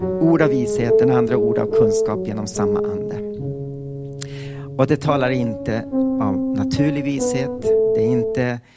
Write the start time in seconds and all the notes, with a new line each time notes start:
0.00 F#3
0.40 G#3
0.86 A3
1.27 G#3
1.71 A3
2.12 F#3
2.54 G#3
3.38 C#3
5.07 C#4
5.92 C4
6.75 C#4
7.18 B3
7.62 A3